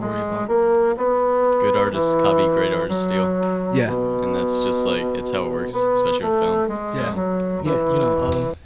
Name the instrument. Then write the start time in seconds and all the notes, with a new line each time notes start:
bassoon
0.00 G#3
0.47 A#3
0.97 B3
1.91 E3
2.88 F#3
3.85 B2
5.72 B3
6.21 A3
6.68 G#3
7.15 F#3
7.63 E3